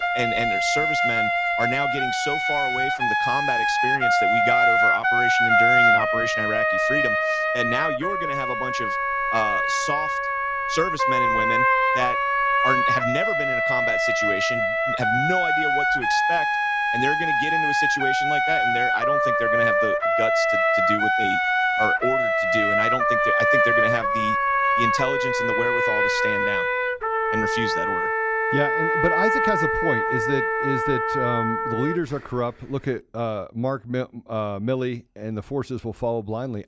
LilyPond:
\new Staff \with { instrumentName = "trumpet" } { \time 4/4 \tempo 4 = 60 f''2 fis''4 gis''4 | f''4 fis''8 f''8 dis''2 | cis''2. c''4 | cis''4 e''2 fis''4 |
gis''2 fis''4 d''4 | e''4 fis''4 e''4 d''4 | cis''4 b'2 a'4~ | a'1 | }